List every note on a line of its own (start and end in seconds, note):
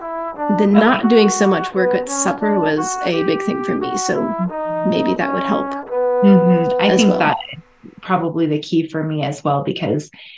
0.00 0.34 E4
0.35 0.69 D4
0.72 1.03 E4
1.03 1.72 F#4
1.73 2.06 B3
2.06 2.39 C#4
2.39 2.73 D4
2.76 3.11 F#4
3.12 3.81 G4
3.81 4.13 F#4
4.13 4.48 E4
4.49 5.18 D#4
5.18 5.87 C#4
5.87 7.25 B3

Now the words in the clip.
the okay. not doing so much work at supper was a big thing for me so mm-hmm. maybe that would help mm-hmm. i think well. that probably the key for me as well because